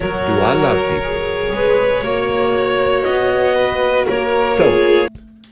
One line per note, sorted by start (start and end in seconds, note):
0.00 1.52 F#3
0.00 1.01 F#4
0.00 1.53 A#4
0.00 3.03 C#5
1.03 2.03 G#4
1.52 2.03 G#3
1.52 2.04 B4
2.03 3.05 A#3
2.03 4.57 F#4
2.03 3.55 C#5
3.03 4.07 B3
3.03 4.04 D#5
3.55 4.06 B4
4.06 5.08 A#3
4.06 4.57 A#4
4.06 5.08 C#5
4.58 5.08 F4
4.58 5.08 G#4